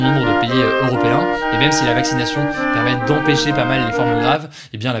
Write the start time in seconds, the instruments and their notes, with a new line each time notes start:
0.00 clarinet D#4, bassoon D#4, oboe A#4, flute G5
0.21 bassoon D4, clarinet F4, flute F5
0.46 bassoon C4, clarinet G4, oboe C5, flute D#5
0.91 bassoon D4, clarinet F4, oboe A#4, flute F5
1.37 clarinet D#4, bassoon D#4, flute G5
1.86 flute F5
2.07 flute G5
2.33 bassoon D4
2.53 bassoon C4, clarinet D4, oboe D5
2.78 bassoon B3
2.97 bassoon C4, clarinet D#4, oboe G4
3.22 bassoon A#3
3.44 bassoon G#3, oboe C5, flute F5
3.90 bassoon A#3, clarinet D4, oboe A#4
4.17 oboe G#4